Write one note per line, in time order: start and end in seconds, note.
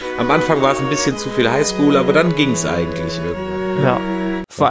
0.00 0.56 B3
0.00 1.09 D#4
0.00 1.11 F#4
0.00 0.55 B4
0.56 1.12 A#3
0.56 1.09 C#5
1.09 1.67 G#3
1.09 3.31 G#4
1.09 3.33 B4
1.09 2.20 D#5
1.67 2.21 F#3
2.21 3.32 E3
2.21 4.44 C#5
3.33 4.44 F#3
3.33 3.90 F#4
3.33 4.44 A#4
3.90 4.44 E4